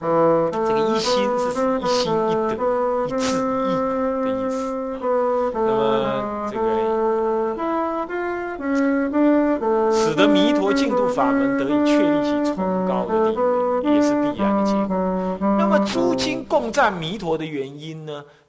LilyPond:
\new Staff \with { instrumentName = "bassoon" } { \time 4/4 \tempo 4 = 117 e4 a4 b4 c'8 b8 | a4 b4 c'2~ | c'4.~ c'16 b4 a4 gis16~ | gis8. a2 e'4 f'16~ |
f'8. cis'4 d'4 a4 d'16~ | d'8. cis'8 b8 cis'4 d'4~ d'16~ | d'8 fis4 a8 b4 d'4 | g4 fis4 g4 c4 | }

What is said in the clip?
这个一心是指一心一德、一智一意的意思啊。那么这个呢？呃使得弥陀净土法门得以确立其崇高的地位，也是必然的结果。那么诸经共赞弥陀的原因呢？